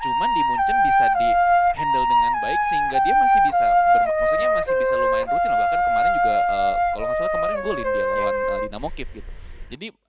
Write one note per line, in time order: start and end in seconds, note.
0.00 0.57 A#5
0.57 1.14 G5
1.14 1.73 F5
1.76 2.33 A#5
2.33 2.91 G#5
2.93 3.51 G5
3.51 4.06 F5
4.06 4.64 D#5
4.66 5.25 C5
5.26 6.98 F5
6.98 7.55 D#5
7.55 7.83 C#5
7.83 8.71 C5